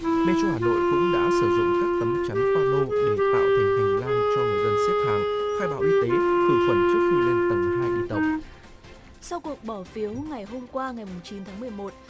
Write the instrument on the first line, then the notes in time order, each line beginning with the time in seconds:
clarinet
0.00 E4
0.58 F4
2.31 G4
2.87 G#4
3.16 G4
4.03 G#4
5.77 G4
6.06 F4
8.08 D#4